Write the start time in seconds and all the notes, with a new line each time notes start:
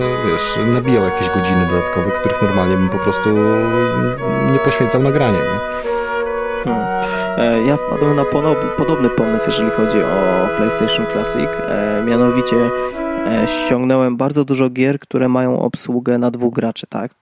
0.00 G#3 G#4 B4 D#5
0.82 A#3 F#4 C#5 F#5
1.65 B3 D#5
2.07 B4
2.48 F#3 C#5
2.91 A#4
3.31 B3 B4 D#5
4.16 A#3 C#5 E5
4.99 B3 B4 D#5
5.81 A#3 A#4 C#5
6.24 B4
6.64 F#3 A#4 F#5
7.11 E5
7.51 B3 B4 D#5
7.92 G#4
8.38 A4
8.76 F#4
9.16 E3 G#4 E5
12.05 B3 F#4 D#5
12.91 C#4 E4 E5
13.33 B3 D#4